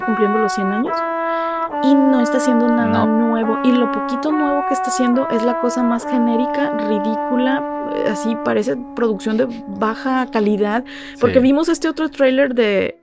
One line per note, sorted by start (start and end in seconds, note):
0.00 0.85 F#4
0.87 1.70 E4
1.70 3.41 D4
3.43 4.29 C#4
4.29 5.14 F#4
5.14 6.00 E4
6.00 8.56 D4
8.56 12.84 C#4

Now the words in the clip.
cumpliendo los 100 años. Y no está haciendo nada No. nuevo. Y lo poquito nuevo que está haciendo es la cosa más genérica, ridícula, eh, así parece producción de baja calidad. Porque Sí. vimos este otro tráiler de